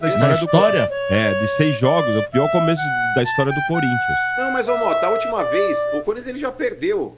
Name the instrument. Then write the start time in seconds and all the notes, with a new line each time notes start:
clarinet
0.00 E5
0.45 D5
0.89 C#5
1.81 D5
2.32 E5
2.76 F#5
3.23 A5
3.48 G5
3.72 F#5
4.65 E5
5.35 D5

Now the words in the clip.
da história Da do história? É, de seis jogos, é o pior começo da história do Corinthians. Não, mas, ô Mota, a última vez, o Corinthians ele já perdeu